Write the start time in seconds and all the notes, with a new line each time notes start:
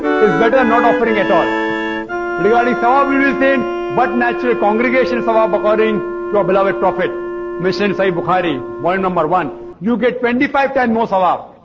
0.00 D4 F#4 A4 F#5
0.24 C#4 E4
0.48 B3 D4 B4 G#5
1.01 A3 E4 C#5 A5
2.05 A#3 F4 D5 F5
4.12 A#5